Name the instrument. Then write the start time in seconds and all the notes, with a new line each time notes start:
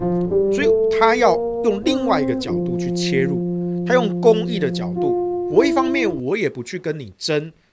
tuba
0.00 F3
0.30 G3
0.60 A3
1.19 A#3
1.84 C4
2.48 F3
4.95 F4
5.54 E4